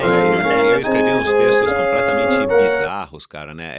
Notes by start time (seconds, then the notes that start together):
0.00 F3 C4 A4 F5
0.40 A#3 C#4 A#4
0.82 C4 D#4 G#4 G#5
1.22 G#3 G#4 C5
1.65 C#4 C#5 F5
2.25 C4
2.48 A#3 A#4 F#5